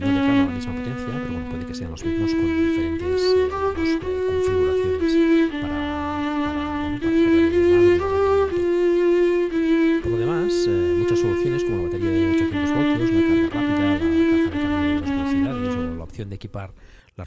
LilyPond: \new Staff \with { instrumentName = "viola" } { \time 4/4 \tempo 4 = 120 cis'4 b2. | e'2 fis'4 g'8 e'8 | fis'2 e'4 d'4~ | d'2 e'4 f'4 |
g'4 f'2 e'4 | f'1 | e'4 d'4 e'4 d'4 | e'4 d'4 cis'4 b4 | }